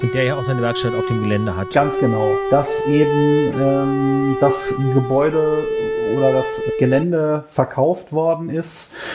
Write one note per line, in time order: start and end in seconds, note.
0.00 1.75 F#4
1.78 2.66 G4
2.66 3.53 A4
3.53 5.29 G4
5.30 7.03 A4